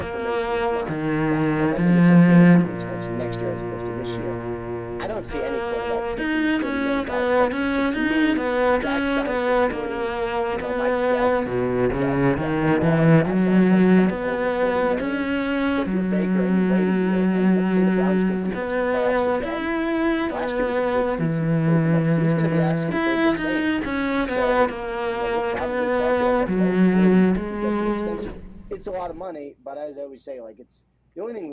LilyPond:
\new Staff \with { instrumentName = "cello" } { \time 4/4 \tempo 4 = 68 ais4 dis4 f4 ais,4~ | ais,2 ais4 dis'8 cis'8 | b8 cis'8 dis'8 b8 cis'8 b8 ais4 | b4 b,8 cis8 dis8 e8 fis4 |
b4 cis'4 fis2~ | fis4 b4 e'4 b4 | e2 e'8 dis'8 cis'8 b8 | ais4 b4 fis4 gis4 | }